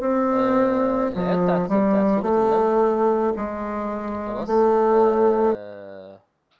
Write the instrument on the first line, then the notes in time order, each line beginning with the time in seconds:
bassoon
0.00 C4
1.15 F3
1.68 G3
2.22 A3
3.36 G#3
4.46 A3